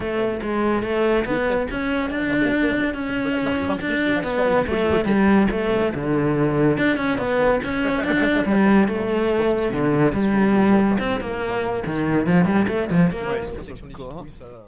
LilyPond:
\new Staff \with { instrumentName = "cello" } { \time 4/4 \tempo 4 = 142 a4 gis4 a4 b4 | cis'4 d'2 cis'4~ | cis'4 d'4 b4 a4 | g4 a4 d2 |
d'8 cis'8 b4 cis'4 d'4 | g4 a2 d4 | g2 c'8 ais4. | dis4 f8 g8 a8 f8 ais4 | }